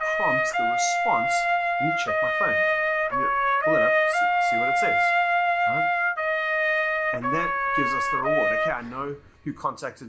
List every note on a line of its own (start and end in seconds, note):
0.00 0.51 D#5
0.53 2.07 F5
2.07 3.09 D#5
3.10 3.62 C#5
3.62 4.12 D#5
4.12 6.16 F5
6.16 7.19 D#5
7.22 8.23 C#5
8.23 8.74 D#5